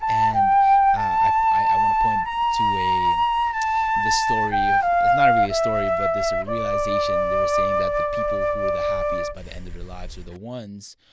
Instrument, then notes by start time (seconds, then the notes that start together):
flute
0.00 A5
0.33 G5
0.96 A5
2.25 A#5
3.52 A5
4.51 G5
4.82 F5
5.48 E5
6.46 D5